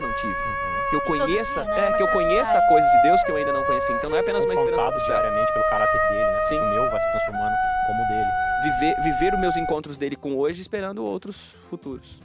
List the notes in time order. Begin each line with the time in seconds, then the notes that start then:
0.00 C#5
1.64 D#5
2.46 F5
3.23 C#5
4.07 A#4
4.88 D#5
6.89 E5
7.31 F#5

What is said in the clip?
não tive. Que eu conheça, dia, né? é, que eu conheça diária. coisas de Deus que eu ainda não conheci. Então não é apenas uma esperança diariamente pelo caráter dele, né? Sim. que o meu vá se transformando como o dele. viver, viver os meus encontros dele com hoje, esperando outros futuros.